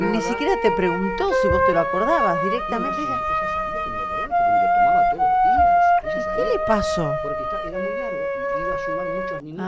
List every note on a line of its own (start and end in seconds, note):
0.00 1.27 A#4
1.30 1.72 C5
1.72 2.57 C#5
2.57 4.29 D#5
4.29 5.15 F5
5.15 5.57 F#5
5.57 6.00 F5
6.02 7.71 D#5
7.71 9.40 C#5